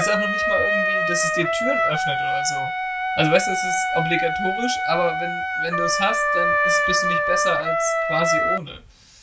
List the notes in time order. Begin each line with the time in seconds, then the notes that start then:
0.00 D#5
1.43 E5
1.93 F#5
5.71 D5
7.64 E5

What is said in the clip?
es auch noch nicht mal irgendwie, dass es dir Türen öffnet oder so. Also weißt du, es ist obligatorisch, aber wenn, wenn du es hast, dann ist, bist du nicht besser als quasi ohne.